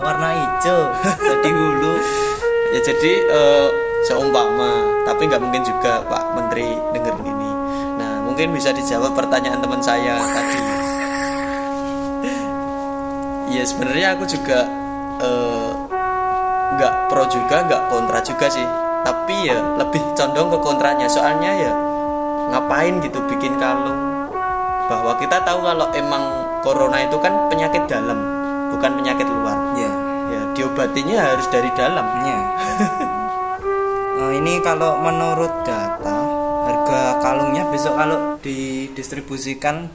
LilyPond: \new Staff \with { instrumentName = "trombone" } { \time 4/4 \tempo 4 = 50 fis'4 gis'4 ais'4. gis'8~ | gis'8 fis'8 e'8 dis'8 cis'2~ | cis'1~ | cis'4~ cis'16 fis'2 e'8.~ |
e'16 d'2. cis'8.~ | cis'16 fis'4 e'4 d'4 cis'8.~ | cis'2 fis'2 | g'4 fis'8 e'8 d'2 | }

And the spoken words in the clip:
warna hijau jadi hulu. Ya jadi eh, seumpama tapi nggak mungkin juga Pak Menteri dengerin ini nah mungkin bisa dijawab pertanyaan teman saya tadi Iya sebenarnya aku juga eh, nggak pro juga nggak kontra juga sih. Tapi ya lebih condong ke kontranya. Soalnya ya ngapain gitu bikin kalung? Bahwa kita tahu kalau emang corona itu kan penyakit dalam bukan penyakit luar. Ya ya diobatinya harus dari dalam. Ya Eh, ini kalau menurut data harga kalungnya besok kalau didistribusikan